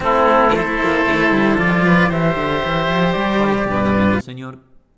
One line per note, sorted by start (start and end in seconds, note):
0.00 0.80 A3
0.00 0.49 C4
0.00 0.55 E4
0.00 0.55 A4
0.55 1.58 E4
0.55 1.85 A4
0.55 1.58 C5
0.80 1.05 A#3
1.05 1.30 A3
1.30 1.57 G3
1.58 2.10 F3
1.58 2.09 F4
1.58 2.11 D5
1.85 2.09 B4
2.09 2.36 E3
2.09 3.94 G4
2.09 3.67 C5
2.09 3.12 E5
2.36 2.62 D3
2.64 2.87 E3
2.87 3.14 F3
3.12 3.68 G3
3.12 4.17 D5
3.69 4.21 G2
3.69 4.21 B4
3.95 4.21 F4